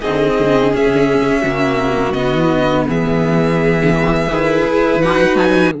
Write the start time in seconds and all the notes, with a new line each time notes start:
0.00 C4 D#4 G#4 D#5
0.73 C#4 E5
1.41 A#3 F#4
2.12 B3 D#5
2.88 E3 G#4 E5
4.28 E4 G#4 B4
5.00 D#4 F#4 F#5
5.37 G#5